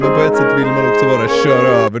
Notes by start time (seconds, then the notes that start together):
0.00 G#3 C4 D#4 G#4
0.32 C#4 A#4
0.61 D#4 G#4 C5
1.26 A#3 C#4 C#5
1.61 G4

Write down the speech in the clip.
men på ett sätt vill man också bara köra över